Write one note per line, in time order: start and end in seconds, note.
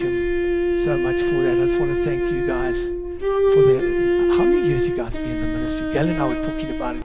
0.00 3.17 F4
3.21 3.79 G4
3.79 5.07 F4
5.13 7.02 D#4